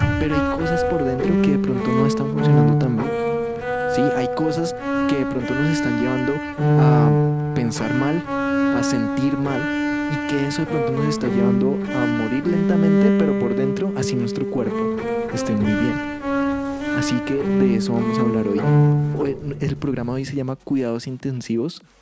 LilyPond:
\new Staff \with { instrumentName = "double bass" } { \time 4/4 \tempo 4 = 100 d'8 cis'8 b4 g4 a4 | d4 ais4 b2 | cis'4 d'2 d4~ | d4 d'8. cis'2 d'16~ |
d'4.~ d'16 ais8 a8 g4 d'16~ | d'8. g2.~ g16~ | g8 a8 ais8 c'8 d'4 cis'4 | d'4 g4 a4 d4 | }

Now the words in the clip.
pero hay cosas por dentro que de pronto no están funcionando tan bien. Sí, hay cosas que de pronto nos están llevando a pensar mal, a sentir mal y que eso de pronto nos está llevando a morir lentamente, pero por dentro así nuestro cuerpo esté muy bien. Así que de eso vamos a hablar hoy. Hoy- El programa hoy se llama Cuidados Intensivos,